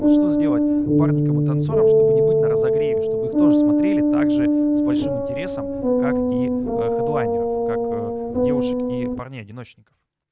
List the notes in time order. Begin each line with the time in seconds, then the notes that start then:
0.00 D4
0.86 D3
1.70 A3
3.32 D4
5.00 C#4
5.82 B3
6.66 A#3
8.34 B3